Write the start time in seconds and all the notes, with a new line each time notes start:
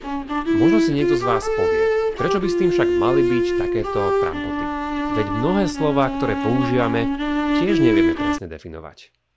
0.03 C#4
0.28 D4
0.45 E4
0.99 F4
1.20 G4
1.42 A4
2.17 G4
2.41 F4
3.83 G4
4.32 D4
5.75 C#4
7.19 D4
7.67 E4
8.17 D4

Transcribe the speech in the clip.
Možno si niekto z vás povie, prečo by s tým však mali byť takéto trampoty? Veď mnohé slova, ktoré používame, tiež nevieme presne definovať.